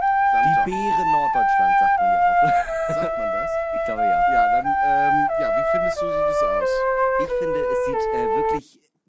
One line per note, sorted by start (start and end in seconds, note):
0.00 0.66 G5
0.70 1.33 A5
1.33 1.97 G5
1.97 2.63 F5
2.65 3.96 E5
3.96 4.62 F5
4.63 5.28 G5
5.28 5.94 E5
5.95 6.60 D5
6.60 7.26 C5
7.28 7.92 B4
7.92 8.58 A4